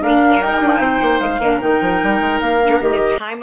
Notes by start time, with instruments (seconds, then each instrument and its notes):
0.00 bassoon D4, clarinet D4, oboe A#4, flute F5
0.40 clarinet D#4, bassoon D#4, flute G5
0.60 bassoon D4
0.79 bassoon C4, oboe C5
1.01 bassoon A#3
1.20 bassoon G#3, flute F5
1.39 bassoon A#3, clarinet D4, oboe A#4
1.60 bassoon D#3, clarinet D#4, flute G5
1.81 bassoon F3
2.03 bassoon G3
2.20 bassoon G#3
2.40 bassoon A#3, flute F5
2.62 clarinet D4
2.80 bassoon D#3, clarinet G4, flute D#5